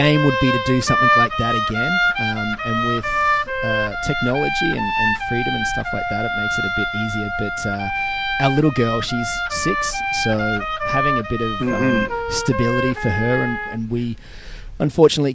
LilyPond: \new Staff \with { instrumentName = "oboe" } { \time 4/4 \tempo 4 = 139 c''2 d''4 dis''4 | f''4 g''8 f''8 dis''4 d''4 | c''4 f''4 g''4 a''4 | g''4. f''2~ f''8~ |
f''2 g''2 | dis''4 f''4 d''4 g''4 | f''8 dis''8 d''4 dis''4 c''4 | ais'4 c''4 gis'2 | }